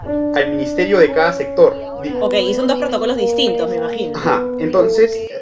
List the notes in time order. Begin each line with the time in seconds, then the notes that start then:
0.05 D4
1.05 C#4
2.11 B3
3.16 A#3
4.22 B3
4.76 A3